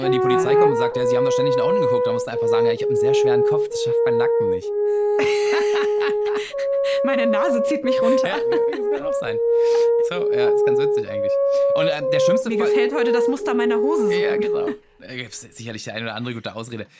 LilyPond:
\new Staff \with { instrumentName = "horn" } { \time 4/4 \tempo 4 = 130 fis'4 gis'8 ais'8 b'2~ | b'4 ais'4 gis'2 | ais'2 gis'2~ | gis'2 cis''2~ |
cis''4 c''4 ais'4 gis'8 cis''8 | ais'2 gis'2 | cis''2 c''4 gis'4 | ais'4 gis'2. | }